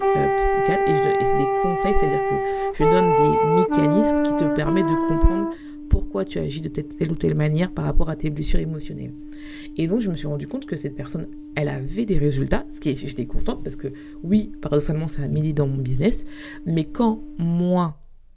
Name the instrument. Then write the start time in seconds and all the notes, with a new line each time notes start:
saxophone
0.00 G4
2.79 A4
3.67 D4
4.62 E4
5.53 D4